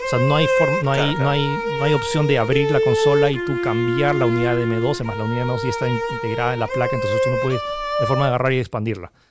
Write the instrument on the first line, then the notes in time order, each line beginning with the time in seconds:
violin
0.00 C5
0.83 A#4
2.50 A4
3.33 F4
5.03 A#4
6.68 C5
7.50 D5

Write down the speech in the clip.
O sea, no hay, no, hay, no, hay, no hay opción de abrir la consola y tú cambiar la unidad de M2. Además, la unidad de M2 ya está integrada en la placa, entonces tú no puedes, no hay forma de agarrar y expandirla.